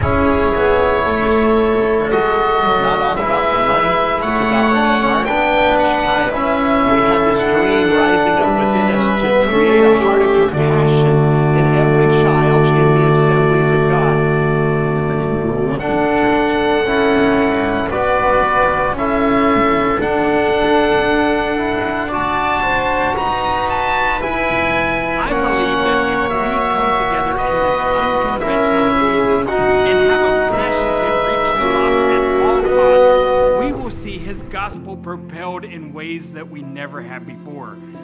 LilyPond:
<<
  \new Staff \with { instrumentName = "oboe" } { \time 4/4 \tempo 4 = 57 cis''2 dis''4 e''4 | fis''4 g''8 fis''8 e''4 fis''4 | e''2 d''2~ | d''2. fis''4~ |
fis''4 d''4 e''4 fis''4~ | fis''4 a''4 ais''8 a''8 gis''4 | fis''4 e''4 dis''4 e''4 | fis''4 e''2 dis''4 | }
  \new Staff \with { instrumentName = "viola" } { \time 4/4 gis'4 a'2 b'4 | cis''4 b'4. a'4. | b'4 a'8 g'8 fis'2~ | fis'2. a'4~ |
a'4 b'4 a'2~ | a'4 d''8 c''8 b'2 | cis''2 b'4 ais'8 gis'8 | fis'4 b'4 fis'2 | }
  \new Staff \with { instrumentName = "trombone" } { \time 4/4 e'2 fis'4 e'4~ | e'8 d'16 cis'16 d'4 e'4. d'8~ | d'8 cis'16 b16 cis'4 a2~ | a2. d'4 |
e'4 fis'4 e'4 d'4~ | d'8 e'8 fis'2 e'4 | cis'4 fis'2 e'4 | dis'2 cis'4 b4 | }
  \new Staff \with { instrumentName = "double bass" } { \time 4/4 cis'8 b8 a4 gis8 fis8 gis4 | a4 b4 cis'4 d'4 | g4 a4 d2~ | d2. d'4 |
cis'4 b4 cis'4 d'4~ | d'2 dis'4 e'4 | ais2 b4 cis'4 | dis'4 gis4 ais4 b4 | }
>>